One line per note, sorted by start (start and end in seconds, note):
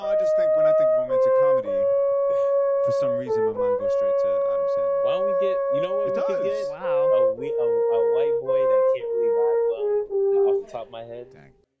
0.00 1.08 D#5
1.08 1.63 C5
1.64 3.26 C#5
3.26 3.53 A4
3.55 3.79 B4
3.79 6.79 C#5
6.81 7.35 C5
7.38 8.44 A#4
8.44 8.99 C5
8.99 9.77 A#4
9.77 10.04 G#4
10.09 10.64 G4